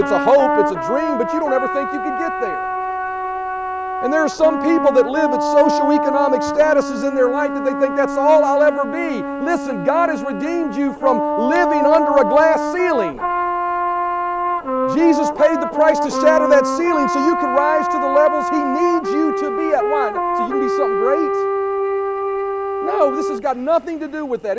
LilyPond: \new Staff \with { instrumentName = "trombone" } { \time 4/4 \tempo 4 = 82 cis'8 d'8 e'4 fis'2~ | fis'2 cis'4 d'4~ | d'4 cis'2.~ | cis'2. d'4~ |
d'4. e'8 f'2 | c'8 d'8 e'8 d'8 c'4 f'4~ | f'2 g'4 gis'8 f'8 | g'1 | }